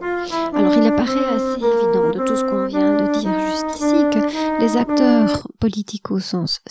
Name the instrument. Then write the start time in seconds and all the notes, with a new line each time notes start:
bassoon
0.00 F4
0.30 E4
0.52 D4
1.05 C4
1.60 A#3
2.16 C4
2.71 D4
3.23 D#4
3.79 D4
4.32 D#4
4.86 D4